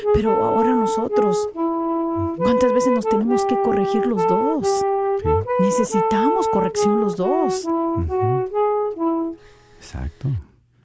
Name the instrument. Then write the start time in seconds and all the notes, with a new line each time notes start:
saxophone
0.00 G#4
0.21 A4
1.07 G#4
1.51 E4
2.37 B4
3.01 A4
3.25 G4
4.13 A4
4.58 G4
5.21 A4
5.44 B4
5.89 A4
6.72 G#4
7.18 F#4
7.60 E4
8.05 F#4
8.49 G#4
8.93 E4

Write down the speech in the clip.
Pero ahora nosotros, ¿cuántas veces nos tenemos que corregir los dos? Sí. Necesitamos corrección los dos. Exacto.